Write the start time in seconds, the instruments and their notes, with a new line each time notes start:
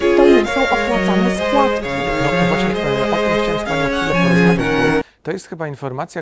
0.00 cello C#4, viola F4, violin G#4 C#5
0.22 cello C4, violin D#5
0.44 cello A#3, viola A#4, violin C#5 F5
0.69 cello G#3
0.91 cello F#3, violin D#5
1.36 cello G#3, viola G#4, violin C5
1.81 cello C#3, violin C#5 F5
2.09 cello D#3
2.31 cello F3
2.52 cello F#3
2.72 cello G#3, violin C5 D#5
3.65 cello C#4, violin C#5 F5
3.92 violin F#5
4.12 cello F3, viola C#4, violin G#5
4.33 violin G#4
4.57 cello D#3, violin A#4 F#5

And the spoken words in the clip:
to nie są opłacane składki. No właśnie e, o tym chciałem z Panią chwilę porozmawiać, bo to jest chyba informacja,